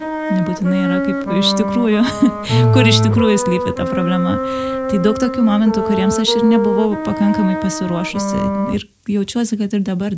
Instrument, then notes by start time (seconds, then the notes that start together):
bassoon
0.00 D#4
0.63 C#4
1.25 G3
1.89 G#3
2.47 A3
3.15 B3
3.74 C4
5.64 A3
6.25 A#3
6.90 D#4
8.12 G3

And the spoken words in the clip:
nebūtinai yra kaip iš tikrųjų, mm. kur iš mhm. tikrųjų slypi ta problema. Tai daug tokių momentų, kuriems aš ir nebuvau pakankamai pasiruošusi ir jaučiuosi, kad ir dabar